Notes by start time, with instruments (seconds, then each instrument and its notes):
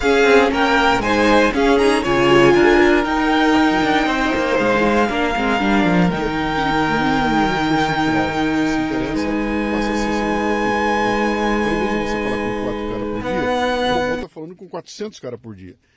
0.00 cello C#4, viola C#4, violin G#4 F5
0.24 cello C4
0.51 cello A#3, violin A#4 G5
0.98 cello G#3, viola D#4, violin C5 G#5
1.52 viola C#4, cello C#4, violin G#4 F5
1.78 viola D#4, violin A#5
2.02 cello C#3, viola F4, violin C#5 G#5
2.53 cello D4, violin A#4
3.03 viola D#4, cello D#4, violin G5
3.83 cello D4
4.06 cello C4, violin C5
4.35 cello A#3
4.58 cello G#3, violin F5
5.09 cello A#3, viola D4, violin A#4
5.35 cello G#3, viola C4
5.59 cello G3, viola D4
5.84 cello F3
6.10 cello D#3, viola D#4, violin G5
9.13 cello G#3, violin B4 G#5
13.20 cello B3, violin F#5